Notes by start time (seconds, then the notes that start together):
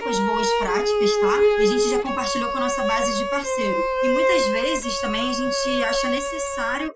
0.00 A#4
0.67 G#4
2.06 C#5
3.43 C5
4.82 C#5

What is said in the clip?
com as boas práticas, tá? E a gente já compartilhou com a nossa base de parceiro. E muitas vezes também a gente acha necessário